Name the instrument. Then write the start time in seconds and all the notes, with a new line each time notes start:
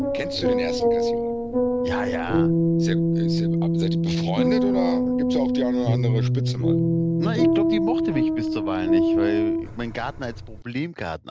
tuba
0.00 C#4
0.43 B3
0.79 A#3
1.52 B3
2.29 E3
4.36 B3
5.85 B2
6.60 E3
7.37 E4
8.10 D#4
8.85 E4